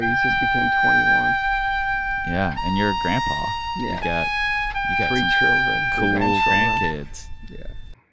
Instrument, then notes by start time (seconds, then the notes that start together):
oboe
0.00 G5
2.55 A#5
4.01 G#5
4.74 G5
6.20 A5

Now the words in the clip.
he just became 21. Yeah, and you're a grandpa. Yeah. you got you got Three some children, cool grandchildren. grandkids. Yeah,